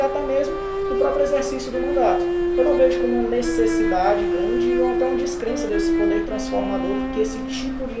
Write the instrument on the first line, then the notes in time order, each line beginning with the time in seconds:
viola
0.00 G4
1.71 F4
3.42 E4
4.00 F4
5.45 D4
5.71 E4
6.28 C4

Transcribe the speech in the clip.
até mesmo no próprio exercício do mandato. Eu não vejo como uma necessidade grande ou até uma descrença desse poder transformador que esse tipo de